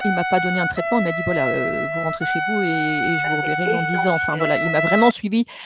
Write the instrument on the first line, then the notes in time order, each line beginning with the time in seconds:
trumpet
0.00 F#5
0.75 E5
2.20 F#5
4.39 E5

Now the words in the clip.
Il m'a pas donné un traitement, il m'a dit voilà, euh, vous rentrez chez vous et, je vous reverrai dans 10 ans. Enfin voilà, il m'a vraiment suivi